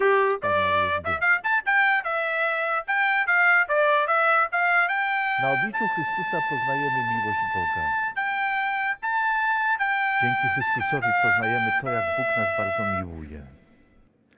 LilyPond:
\new Staff \with { instrumentName = "trumpet" } { \time 4/4 \tempo 4 = 147 g'4 d''4. e''8 f''8 a''8 | g''4 e''2 g''4 | f''4 d''4 e''4 f''4 | g''2 a''2~ |
a''1 | g''2 a''2 | g''2 a''8 g''8 f''4 | g''4 e''2. | }